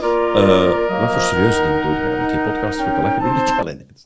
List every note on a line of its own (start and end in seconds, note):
0.00 0.88 A#3
0.00 0.88 F4
0.00 3.21 A#4
0.00 0.88 D5
0.88 1.10 F#3
0.88 1.32 A#3
0.88 1.32 D#5
1.11 1.31 F3
1.31 2.20 D#3
1.31 3.63 D#4
1.31 2.75 F#5
2.20 2.75 D#4
2.77 3.20 C#4
2.77 3.19 G5
3.19 3.63 C4
3.19 3.63 C5
3.19 3.63 A5